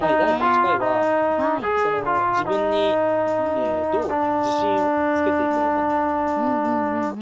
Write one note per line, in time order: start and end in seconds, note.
0.01 0.40 D#4
0.40 0.80 F4
0.80 1.61 D#4
1.62 2.03 G#4
2.05 2.45 F4
2.45 4.08 D#4
4.10 7.14 D4